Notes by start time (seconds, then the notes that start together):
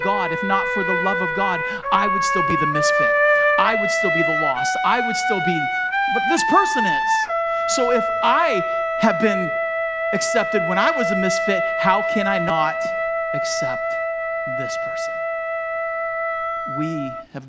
0.00 B4
1.83 C#5
2.73 D5
3.64 E5
4.55 F#5
5.91 G5
6.36 A5
7.27 E5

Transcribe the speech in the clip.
God, if not for the love of God, I would still be the misfit. I would still be the lost. I would still be what this person is. So if I have been accepted when I was a misfit, how can I not accept this person? We have